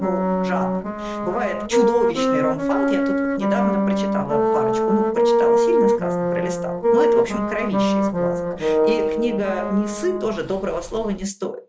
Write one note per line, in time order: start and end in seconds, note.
0.00 0.83 F#3
0.83 1.68 G#3
1.69 2.12 A#3
2.14 2.55 C4
2.55 3.39 C#4
3.39 4.25 G3
4.28 5.13 A3
5.13 5.98 A#3
5.98 6.81 F3
6.81 7.24 A#3
7.29 7.71 G#3
7.71 8.12 G3
8.12 8.55 F3
8.59 9.41 D#3
9.41 10.27 G#3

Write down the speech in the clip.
по жанрам. Бывает чудовищный ромфант. Я тут вот недавно прочитала парочку. Ну, прочитала сильно сказано, пролистала. Ну, это, в общем, кровище из глазок. И книга «Несы» тоже доброго слова не стоит.